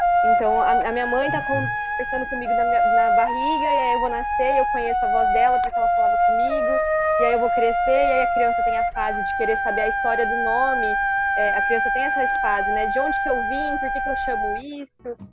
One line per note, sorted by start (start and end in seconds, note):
0.00 0.41 F5
0.43 0.83 F#5
0.83 2.45 G#5
2.45 3.25 F5
3.25 4.07 A#5
4.08 4.87 G#5
4.87 5.68 F#5
5.71 6.49 F5
6.49 7.28 D#5
7.28 8.90 F5
8.93 14.61 G5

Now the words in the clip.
Então, a, a minha mãe está conversando comigo na, minha, na barriga, e aí eu vou nascer e eu conheço a voz dela porque ela falava comigo, e aí eu vou crescer, e aí a criança tem a fase de querer saber a história do nome, é, a criança tem essa fase, né? De onde que eu vim, por que, que eu chamo isso,